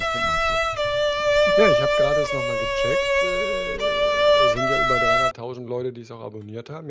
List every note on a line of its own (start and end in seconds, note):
0.00 0.76 E5
0.76 2.26 D5
2.26 3.78 C#5
3.79 4.55 D5
4.56 5.31 E5